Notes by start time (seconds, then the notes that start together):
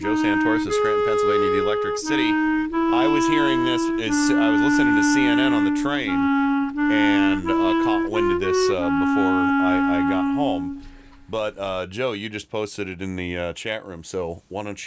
0.00 D#4
0.66 G#4
2.01 D#4
2.69 E4
4.04 D4
6.03 C#4
6.73 D4
7.42 E4
8.10 F4
8.40 F#4
8.77 C#4